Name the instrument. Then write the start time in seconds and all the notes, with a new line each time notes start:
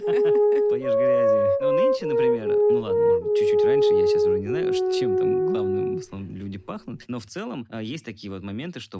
horn
0.00 G#4
0.81 C#5
1.60 C5
2.00 A#4
2.41 G#4
2.86 A#4
3.21 G#4
4.45 F#4